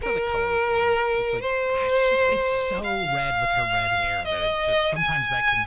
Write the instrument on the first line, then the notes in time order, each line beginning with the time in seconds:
violin
0.01 A#4
1.41 C5
2.83 F5
4.24 D#5
4.95 G#5